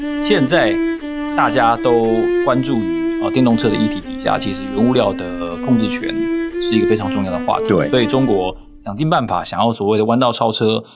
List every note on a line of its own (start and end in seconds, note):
0.00 0.49 D4
0.49 0.99 E4
1.00 1.75 D4
1.76 2.01 E4
2.05 2.50 F4
2.50 3.50 E4
3.50 4.00 D4
4.04 5.51 C4
5.51 6.01 B3
6.01 6.51 E4
6.52 7.00 F4
7.00 7.25 C4
7.27 7.52 B3
7.55 7.77 A3
7.77 8.52 D4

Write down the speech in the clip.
现在大家都关注于哦电动车的议题底下，其实原物料的控制权是一个非常重要的话题。对，所以中国想尽办法想要所谓的弯道超车。